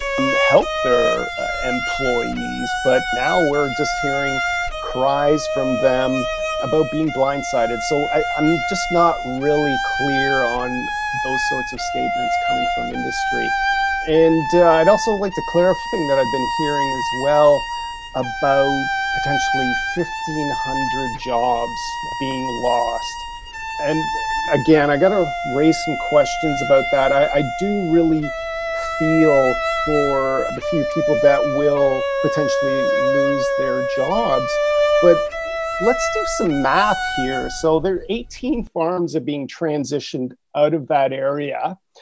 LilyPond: \new Staff \with { instrumentName = "violin" } { \time 4/4 \tempo 4 = 51 cis''8 dis''8 f''4 fis''4 f''4 | dis''2 f''2 | g''4 gis''4 f''4 g''4 | a''4 ais''2~ ais''8 g''8~ |
g''4 a''4 ais''2 | a''4 f''2. | e''2 d''4 cis''4~ | cis''4 d''4 e''4 fis''4 | }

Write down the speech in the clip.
um, help their uh, employees. But now we're just hearing cries from them about being blindsided. So I, I'm just not really clear on those sorts of statements coming from industry. And uh, I'd also like to clarify thing that I've been hearing as well about potentially 1,500 jobs being lost. And again, I got to raise some questions about that. I, I do really feel for the few people that will potentially lose their jobs. But let's do some math here. So there are 18 farms are being transitioned out of that area.